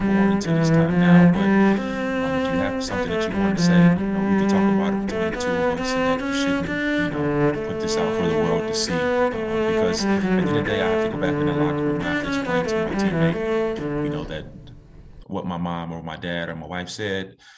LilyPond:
\new Staff \with { instrumentName = "cello" } { \time 4/4 \tempo 4 = 135 g4 e4 f4 g4 | c'2~ c'8 b8 a8 g8 | f4 g2~ g8 a8 | b4 c'4 cis'4 d'4 |
d4 a2. | b4 a4. g8 fis8 d8 | a4 d2 d'8 cis'8 | b8 a8 g8 e8 a4 d4 | }